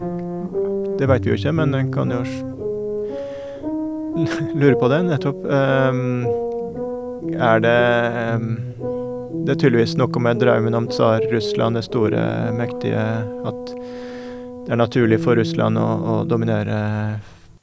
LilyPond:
\new Staff \with { instrumentName = "tuba" } { \time 4/4 \tempo 4 = 116 f4 g4 g,4 c4 | c'4 gis4 cis'4 dis'4 | e'4 ais4 fis4 b4 | ais4 b4 e4 fis4 |
b,4 b4 e2 | gis4 b8 a8 gis8 fis8 gis16 e8. | b1~ | b4 e2. | }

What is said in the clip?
Det veit vi jo ikke, men en kan jo lure på det, nettopp. Um, er det Det er tydeligvis noe med drømmen om Tsar-Russland, det store, mektige At det er naturlig for Russland å, å dominere